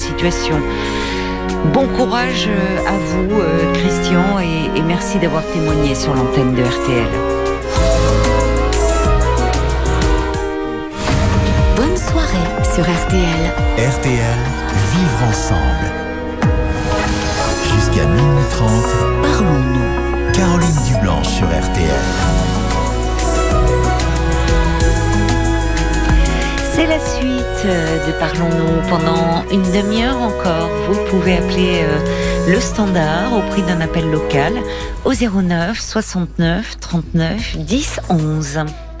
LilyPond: <<
  \new Staff \with { instrumentName = "violin" } { \time 4/4 \tempo 4 = 55 ais'2 c''4 cis''8 f''8 | dis''2 cis''4 c''4 | ais'2 dis''4 f''4~ | f''4 g''2 gis''4~ |
gis''4 ais''8 gis''4. fis''4~ | fis''2 gis''2~ | gis''4 fis''4 e''4 dis''4~ | dis''4 cis''4 dis''4 b'4 | }
  \new Staff \with { instrumentName = "violin" } { \time 4/4 f'4 fis'2 gis'4 | ais'4 gis'8 g'8 f'8 g'8 gis'4~ | gis'4 g'4 ais'4 c''4 | ais'1 |
cis''2~ cis''8 b'8 ais'4~ | ais'4 b'2. | cis''2 ais'4 b'4~ | b'2 ais'4 gis'4 | }
  \new Staff \with { instrumentName = "viola" } { \time 4/4 cis'2 dis'4 cis'8 c'8 | ais4 c'4 cis'4 dis'4~ | dis'1 | d'4 dis'2. |
f'4 fis'4 f'4 cis'4~ | cis'4 fis'4 e'2~ | e'4 fis'2. | gis'2 dis'2 | }
  \new Staff \with { instrumentName = "cello" } { \time 4/4 ais8 gis8 fis4 f8 dis8 f4 | g4 gis4 ais4 c'8 cis'8 | dis'2 g4 gis4 | ais4 dis2 dis'4 |
cis'8 b8 ais8 b8 cis'4 fis4~ | fis4 dis4 e4 e'8 dis'8 | cis'8 b8 ais4 fis4 b4 | gis8 fis8 f4 g4 gis4 | }
>>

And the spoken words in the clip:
situation. Bon courage euh, à vous, euh, Christian, et, et merci d'avoir témoigné sur l'antenne de RTL. Bonne soirée sur RTL. RTL, vivre ensemble. Jusqu'à minuit 30, Parlons-nous. Caroline Dublanche sur RTL. C'est la suite euh, de Parlons-nous pendant une demi-heure encore. Vous pouvez appeler euh, le standard au prix d'un appel local au 09 69 39 10 11.